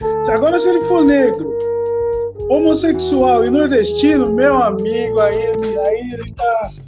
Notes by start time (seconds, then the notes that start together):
0.01 A4
0.49 A#4
1.17 A4
1.41 A#4
2.35 G#4
2.78 F#4
3.70 G#4
4.65 A4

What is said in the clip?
Agora, se ele for negro, homossexual e nordestino, meu amigo, aí, aí ele tá